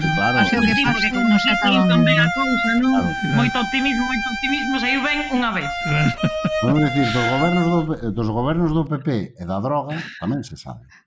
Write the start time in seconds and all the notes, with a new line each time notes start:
0.00 G5
0.56 G#5
0.84 G5
1.13 F5
1.70 D#5
2.24 F5
2.82 G5
5.60 F5
6.17 D#5
6.75 F5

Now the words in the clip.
Que, claro, o que pase, non se acaba o mundo. A cousa, non? Claro. Moito optimismo, moito optimismo, saiu ben unha vez. Claro. Vamos decir, dos gobernos do, dos gobernos do PP e da droga tamén se sabe.